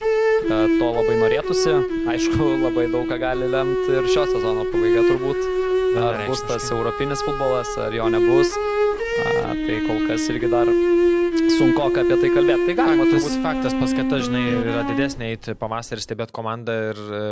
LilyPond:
\new Staff \with { instrumentName = "viola" } { \time 4/4 \tempo 4 = 127 a'4 e'4 a'4 fis'4 | e'2. fis'4~ | fis'2 f'4 fis'4~ | fis'4 gis'2.~ |
gis'4 f'4 gis'4 ais'4 | dis'2 f'2 | e'4 f'2 e'4 | c'2 b4 cis'4 | }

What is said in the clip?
E, To labai norėtųsi. Aišku, labai daug ką gali lemti ir šio sezono pabaiga turbūt. Ar bus tas europinis futbolas, ar jo nebus. A, Tai kol kas irgi dar sunku apie tai kalbėti. Tai galima Faktas, turbūt faktas paskata, žinai, yra didesnė eiti pavasarį stebėti komandą ir e,